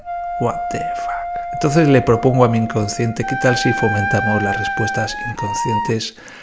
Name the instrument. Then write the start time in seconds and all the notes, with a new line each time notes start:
flute
0.00 F5
3.20 G5
5.06 G#5
5.36 A#5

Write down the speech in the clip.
what the fuck. Entonces le propongo a mi inconsciente, ¿qué tal si fomentamos las respuestas inconscientes